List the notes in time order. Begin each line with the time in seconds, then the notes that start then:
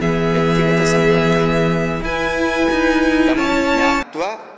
0.00 E3 B3 G#4 E5
2.00 E4 B4 G#5
2.71 D#4
3.35 C#4 C#5 A5